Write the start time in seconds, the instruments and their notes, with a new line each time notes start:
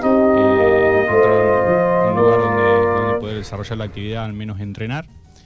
0.00 tuba C4, trombone D#4, horn G4, trumpet D#5
0.58 tuba A#3
1.07 tuba A3, trombone F4, horn C5
1.65 tuba F3
2.14 tuba A#3, horn A#4, trumpet D5